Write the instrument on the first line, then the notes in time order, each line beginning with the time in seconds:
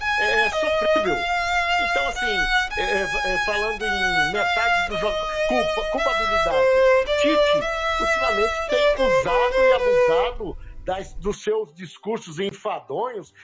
violin
0.00 G#5
0.52 D#5
1.05 F5
2.15 F#5
2.70 G#5
3.80 F#5
4.34 F5
4.90 D#5
5.97 E5
6.50 C5
7.06 D5
7.61 E5
8.68 D5
8.97 C5
9.27 B4
9.51 C5
9.78 B4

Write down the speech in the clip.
é, sofrível. Então, assim, é, é, falando em metade do jogo, culpa, culpabilidade. Tite, ultimamente, tem usado e abusado das, dos seus discursos enfadonhos.